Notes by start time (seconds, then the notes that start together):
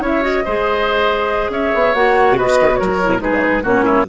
0.00 C#4 E4 C#5
0.06 E5
0.21 F#4 D#5
0.44 G#3 G#4 C5
1.49 C#4 C#5 E5
1.74 B3
1.94 A#3 F#4 F#5
2.37 B3 B4 D#5
2.75 F#3 A#4 C#5
3.02 E4
3.18 G#3 D#4 G#4 B4
3.63 A#3 C#4 F#4 C#5
3.85 E4